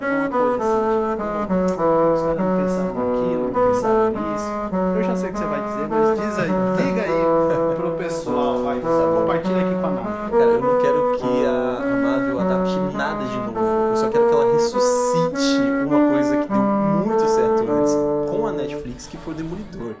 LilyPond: \new Staff \with { instrumentName = "bassoon" } { \time 4/4 \tempo 4 = 102 cis'8 b8 a4 gis8 fis8 e4 | fis4 b,4 b8 a8 gis4 | fis4 gis4 a8 gis8 fis4 | e2 b,4 e4 |
fis4 gis8 ais8 b4 b,4 | cis'4 fis4 gis4 a4 | ais4 b4 cis'4 d'4 | g4 a4 d2 | }